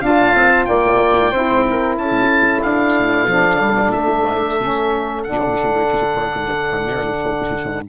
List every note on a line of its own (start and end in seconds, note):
0.00 0.34 D4
0.00 1.30 F4
0.00 0.65 F5
0.00 0.65 A5
0.34 0.66 C4
0.65 1.32 A#3
0.65 1.31 D5
0.65 1.95 G5
1.31 1.97 C4
1.31 3.28 E4
1.31 1.64 C5
1.70 1.98 A#4
1.97 2.62 C#4
1.97 7.82 A4
1.97 2.62 A5
2.62 3.27 D4
2.62 3.91 F5
3.27 3.60 F3
3.27 4.59 D4
3.60 3.92 G3
3.91 5.26 A3
3.91 5.22 E5
4.59 5.25 C#4
5.23 7.82 D3
5.23 7.82 D4
5.23 7.82 F#5